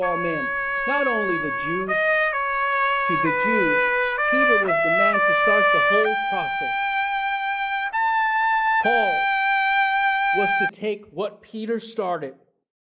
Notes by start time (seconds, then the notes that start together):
0.01 C#5
1.87 D#5
2.33 C#5
3.25 B4
4.17 D5
4.67 E5
5.12 D5
6.04 G5
7.92 A5
8.84 G5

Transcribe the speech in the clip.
all men, not only the Jews. To the Jews, Peter was the man to start the whole process. Paul was to take what Peter started